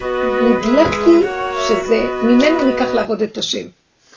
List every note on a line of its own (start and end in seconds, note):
0.00 0.60 B3
0.00 0.59 F#4
0.00 1.21 B4
0.00 0.61 D#5
0.59 1.22 G#3
0.59 1.20 G#4
0.59 1.22 E5
1.21 1.85 A#3
1.21 3.05 F#4
1.21 1.83 C#5
1.21 1.53 F#5
1.54 1.85 E5
1.84 3.05 B3
1.84 3.05 B4
1.84 3.05 D#5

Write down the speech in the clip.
נדלקתי שזה, ממנו ניקח לעבוד את השם.